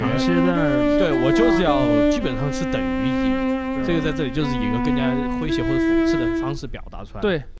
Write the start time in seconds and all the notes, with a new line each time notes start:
0.00 C4
0.54 D4
1.09 E4
1.66 D4
2.20 C4
4.40 B3
5.47 E4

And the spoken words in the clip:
长，期在那儿，对我就是要基本上是等于移民，这个在这里就是以一个更加诙谐或者讽刺的方式表达出来。对，